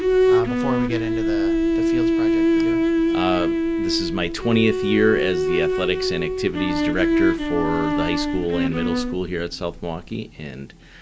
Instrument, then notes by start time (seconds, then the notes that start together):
viola
0.00 F#4
0.46 B3
0.89 E4
4.40 F#4
6.53 D4
6.98 E4
7.38 D4
8.50 C4
8.71 B3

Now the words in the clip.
uh, before we get into the, the fields project we're doing. Uh, this is my 20th year as the athletics and activities director for the high school and middle school here at South Milwaukee, and